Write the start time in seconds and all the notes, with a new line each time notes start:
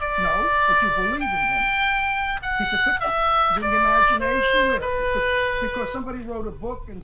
0.00 D5
1.20 G5
2.42 F#5
3.00 E5
3.61 D5
4.19 C5
4.81 B4